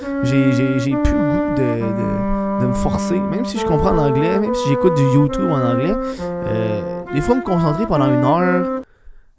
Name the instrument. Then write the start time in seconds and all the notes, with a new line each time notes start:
bassoon
0.00 C#4
0.89 D4
1.79 G3
3.54 A3
4.43 B3
5.27 C4
6.17 F3
7.05 F4
7.45 E4
7.93 D4
8.37 C4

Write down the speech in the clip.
J'ai plus le goût de, me forcer. Même si je comprends l'anglais, même si j'écoute du YouTube en anglais, euh, des fois me concentrer pendant une heure